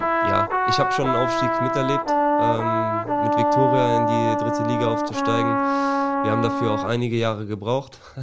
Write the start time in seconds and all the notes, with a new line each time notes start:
0.00 E4
0.51 F#4
1.05 E4
2.06 D4
2.58 E4
3.07 D4
5.12 C#4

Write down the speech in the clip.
ja, ich habe schon einen Aufstieg miterlebt, ähm, mit Viktoria in die dritte Liga aufzusteigen. Wir haben dafür auch einige Jahre gebraucht,